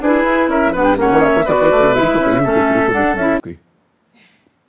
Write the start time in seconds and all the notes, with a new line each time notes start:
0.00 D4 E4 G#4 B4
0.24 E4
0.48 C#4 A#4 E5
0.71 B3 D4 B4 F#5
0.83 G5
0.95 A#3 C#4 C#5 F#5
1.23 E5
1.44 B3 F#4 B4 D5
1.70 A3
1.92 G#3 E4 E5
2.18 C#4
2.43 A3 C#4 A4
2.90 D4 F#5
3.15 C#4 E4 E5